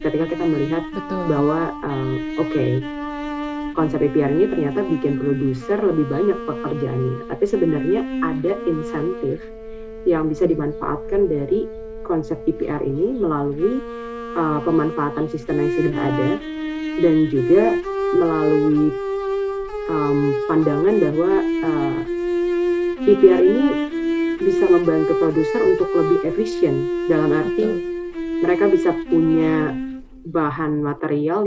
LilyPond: \new Staff \with { instrumentName = "viola" } { \time 4/4 \tempo 4 = 64 dis'4 d'4 dis'4 d'4 | c'2 ais2 | c'4 ais4 a2~ | a2~ a8 ais4.~ |
ais8 f'8 d'8 dis'4 f'8 g'8 gis'8 | g'4 gis'4 g'16 f'16 e'4 f'8~ | f'8 c'8 d'8 e'8 f'8 g'8 a'8 g'8 | f'2 e'4 c'4 | }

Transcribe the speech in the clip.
ketika kita melihat Betul. bahwa uh, oke okay, konsep IPR ini ternyata bikin produser lebih banyak pekerjaannya, tapi sebenarnya ada insentif yang bisa dimanfaatkan dari konsep IPR ini melalui uh, pemanfaatan sistem yang sudah ada dan juga melalui um, pandangan bahwa uh, IPR ini bisa membantu produser untuk lebih efisien dalam arti Betul. Mereka bisa punya bahan material